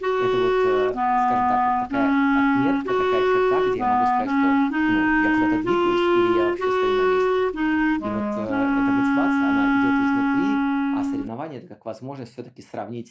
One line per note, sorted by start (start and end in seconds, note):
0.00 0.93 F#4
0.93 1.87 B3
1.90 2.83 C#4
2.84 3.77 F#4
3.77 4.24 B3
4.24 4.70 C#4
4.70 5.63 D#4
5.63 6.57 F4
6.58 7.51 F#4
7.53 7.99 D#4
7.99 8.46 G#3
8.48 11.28 C#4